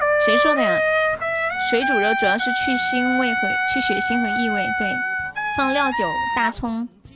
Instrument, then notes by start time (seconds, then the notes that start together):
trumpet
0.00 D5
0.56 D#5
1.20 E5
1.50 F#5
1.80 G5
2.38 F#5
5.34 G#5
5.92 A#5